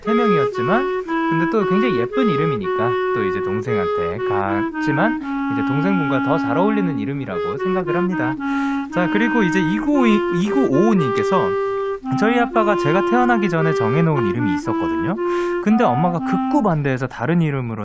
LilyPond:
\new Staff \with { instrumentName = "clarinet" } { \time 4/4 \tempo 4 = 115 gis'4 fis'4 e'4 fis'4 | gis'4 fis'2 gis'4 | fis'8 e'8 dis'4 cis'2~ | cis'2 gis'8 fis'8 f'8 dis'8 |
cis'4 dis'2 f'4 | g'8 f'8 g'2 c'4 | f'2 g'4 f'8 d'8 | e'4 f'4 b4 c'4 | }